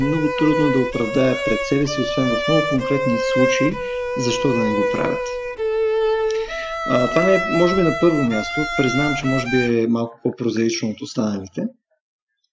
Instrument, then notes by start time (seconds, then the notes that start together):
violin
0.00 B4
0.92 C#5
1.85 D5
2.79 C5
3.72 B4
5.56 A4
6.47 E5
8.29 F5
9.23 E5
9.45 G5